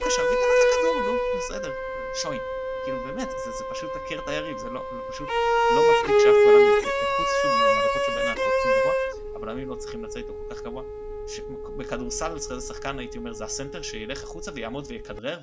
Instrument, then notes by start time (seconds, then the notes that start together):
violin
0.00 B4
1.51 C5
5.28 A#4
6.07 G#4
6.83 C#5
8.36 C5
9.12 G#4